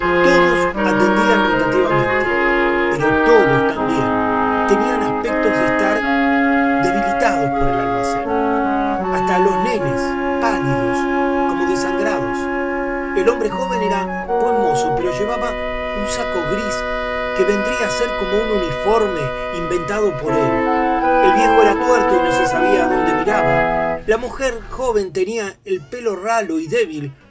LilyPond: <<
  \new Staff \with { instrumentName = "flute" } { \time 4/4 \tempo 4 = 80 c''4 cis''4 c''4 ais'4~ | ais'4 gis'2 dis''4 | f''2. fis''4 | a''4 gis''2.~ |
gis''2 ais''8. gis''16 fis''4 | dis''1~ | dis''2. e''8 fis''8 | g''4 fis''2 e''4 | }
  \new Staff \with { instrumentName = "oboe" } { \time 4/4 gis'4 ais'4. gis'4. | g'4 dis'2 gis'4~ | gis'2 cis''2~ | cis''1~ |
cis''1 | b'1~ | b'2. a'4 | b'8 c''8 a'8 c''8 b'8 a'8 gis'4 | }
  \new Staff \with { instrumentName = "clarinet" } { \time 4/4 f'4 dis'4. f'16 fis'16 f'4 | dis'8 cis'8 c'2 dis'4 | cis'2 gis'4 cis'4 | fis'4 f'2.~ |
f'2 fis'2~ | fis'1~ | fis'2. e'4~ | e'2 dis'4 b4 | }
  \new Staff \with { instrumentName = "bassoon" } { \time 4/4 f4 g4 gis4 cis4 | dis4 gis,2 c'4 | cis'2. a8 gis8 | fis4 cis'2.~ |
cis'2 fis4 ais4 | b1~ | b2. c'4 | b8 a8 b4 b,4 e4 | }
>>